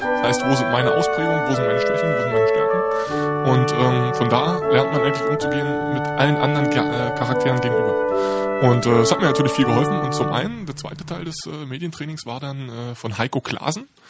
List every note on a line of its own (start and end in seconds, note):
0.00 0.78 B3
0.00 0.40 D4
0.00 0.39 B4
0.00 0.77 G5
0.39 0.78 E4
0.39 0.77 C#5
0.78 1.54 A3
0.78 1.16 F#4
0.78 2.31 D5
0.78 1.53 F#5
1.17 1.55 D4
1.53 2.30 G#3
1.53 2.30 B4
1.53 2.68 E5
2.30 3.07 A3
2.30 3.07 A4
2.30 3.08 C#5
2.68 4.60 D5
3.07 3.84 D3
3.07 4.62 F#4
3.07 7.31 A4
3.85 4.62 F#3
4.61 5.40 A3
4.61 5.39 C#4
4.61 5.37 E5
5.40 8.85 D4
5.40 5.79 D4
5.40 8.10 F#5
5.79 6.53 D3
6.53 6.92 D4
6.94 7.29 C#4
7.29 7.67 B3
7.29 8.83 B4
7.69 8.07 A3
8.09 8.84 G3
8.09 9.23 E5
8.83 9.61 A3
8.83 9.61 C#4
8.83 10.37 A4
9.23 10.39 D5
9.61 10.41 D3
9.61 10.38 F#4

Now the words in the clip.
Das heißt, wo sind meine Ausprägungen, wo sind meine Schwächen, wo sind meine Stärken? Und ähm, von da lernt man eigentlich umzugehen mit allen anderen Ge äh, Charakteren gegenüber. Und äh, es hat mir natürlich viel geholfen. Und zum einen, der zweite Teil des äh, Medientrainings war dann äh, von Heiko Klasen.